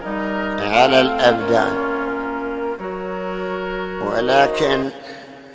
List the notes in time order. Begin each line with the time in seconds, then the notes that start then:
0.00 G3 D#4 A#4 D#5
0.69 A3 C4 F4 F5
1.38 A#3 C#4 C#5
2.07 A#4
2.77 F#3 F#4 A#4 C#5
4.15 D#3 D#5
4.51 C5